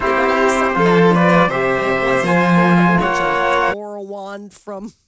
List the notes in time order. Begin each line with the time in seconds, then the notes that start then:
0.00 C4 E4 G4 C5
0.74 F3 F4 A4
1.14 B4 D5
1.47 C3 G4 C5 E5
2.22 F3 F4 G#5
2.99 A#3 C#5 F#5